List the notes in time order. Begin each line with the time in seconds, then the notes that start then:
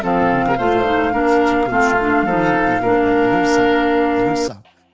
0.00 F3 C4 A4 F5
0.47 A#4
0.57 A3 F4 C5
0.84 D#4
1.11 A#3 D4 A#4
1.68 A3 C4 F4
2.00 D4
2.25 F3 D#4 A4
2.82 A#3 D4 A#4